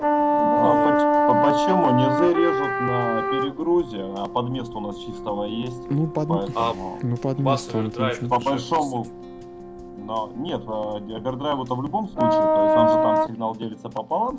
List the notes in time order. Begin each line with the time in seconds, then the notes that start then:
0.00 D4
2.34 G4
3.48 F4
12.16 D#4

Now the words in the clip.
Ну, а Ну. по- почему? Низы режут на перегрузе, а подмес-то у нас чистого есть. Ну, под, Поэтому... ну, под Бас местом овердрайв. отлично. По большому- Но нет, э, овердрайву-то в любом случае, то есть он же там сигнал делится пополам